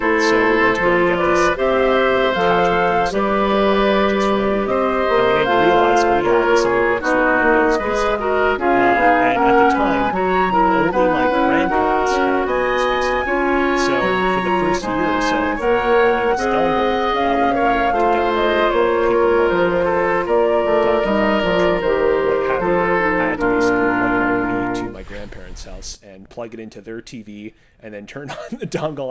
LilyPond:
<<
  \new Staff \with { instrumentName = "flute" } { \time 4/4 \tempo 4 = 77 c''4. d''8 e''4 f''4 | d''2 dis''4 f''4 | cis''4 dis''2 f''4 | fis''8 gis''8 ais''4 fis''2 |
gis''2 ais''4 gis''4 | fis''2 f''4. dis''8 | cis''4 c''4 d''4 dis''8 d''8 | c''2 ais'2 | }
  \new Staff \with { instrumentName = "oboe" } { \time 4/4 a'4. b'8 c''2 | b'2 c''2 | ais'8 gis'8 fis'4 b'8 ais'8 gis'4 | ais'8 b'8 cis''8 ais'8 b'4 ais'4 |
dis''4 cis''2 c''4 | cis''4 dis''4. cis''8 c''4~ | c''8 ais'4 a'8 ais'2~ | ais'4 a'4 f'2 | }
  \new Staff \with { instrumentName = "clarinet" } { \time 4/4 e'4 f'4 g'4 a'4 | g'2. f'4~ | f'4 dis'4 gis'8 fis'8 f'8 dis'8 | cis'4 fis'8 e'8 dis'8 e'8 fis'4~ |
fis'4 f'4 fis'8 f'8 dis'4 | ais'4 gis'4. ais'8 f'4~ | f'2. dis'8 f'8 | g'4 f'8 dis'8 d'2 | }
  \new Staff \with { instrumentName = "bassoon" } { \time 4/4 a4 f4 c'4 f4 | g2 c'8 ais8 a4 | ais4 b8 ais8 gis4 cis'8 b8 | ais8 gis8 fis4 b8 cis'8 dis'8 cis'8 |
b4 cis'4 fis4 gis4 | ais4 c'4 cis'4 a4 | ais4 f4 ais8 a8 g8 f8 | dis4 f4 ais,2 | }
>>